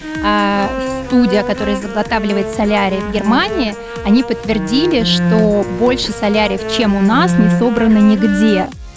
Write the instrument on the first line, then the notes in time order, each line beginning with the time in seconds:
cello
0.00 D#4
0.53 C4
1.05 B3
1.56 C4
1.83 A#3
2.10 A3
2.64 A#3
2.88 G#3
3.15 G3
3.43 A3
3.69 A#3
4.48 D#3
4.99 F3
5.50 A#2
6.07 A#3
6.58 A3
6.86 G3
7.11 F3
7.64 A#3
7.93 C4
8.17 D4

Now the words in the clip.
uh, студия, которая заготавливает солярий в Германии, они подтвердили, что больше соляриев, чем у нас, не собрано нигде